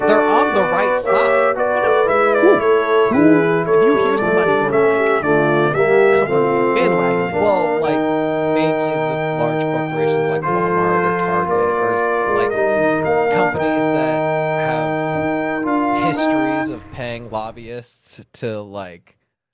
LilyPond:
<<
  \new Staff \with { instrumentName = "trumpet" } { \time 4/4 \tempo 4 = 115 d''2 e''4 d''4 | e''8 d''8 cis''4 b'4 cis''4 | d''4 e''4 d''4 e''4 | f''2. g''4~ |
g''1 | c''2 d''2 | dis''4 f''4 g''2~ | g''2 f''4 g''4 | }
  \new Staff \with { instrumentName = "horn" } { \time 4/4 a'4 b'4 cis''4 b'4~ | b'4 a'4 gis'4 a'4~ | a'4. g'8 f'4 g'4 | f'4 a'4 ais'2~ |
ais'2. g'4 | a'2 ais'2~ | ais'1~ | ais'1 | }
  \new Staff \with { instrumentName = "trombone" } { \time 4/4 fis'2 g'4 fis'4 | e'1 | a8 d'8 cis'4 a4 ais4 | c'2 d'4 dis'4~ |
dis'2. ais4 | f'1 | dis'4. d'8 dis'2~ | dis'2 f'4 dis'4 | }
  \new Staff \with { instrumentName = "tuba" } { \time 4/4 d'4 b4 ais4 b8 a8 | gis4 a4 e4 a8 g8 | f8 g8 a4 d4 g4 | a4 f4 ais4 dis4~ |
dis1 | f2 ais4. gis8 | g8 dis8 ais4 dis2~ | dis4 dis'4 d'4 dis'4 | }
>>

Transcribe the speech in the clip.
They're on the right side. No, no, but who? Who? If you hear somebody going like, "Oh, the company is bandwagoning," Well, like mainly the large corporations like Walmart or Target or like companies that have histories of paying lobbyists to like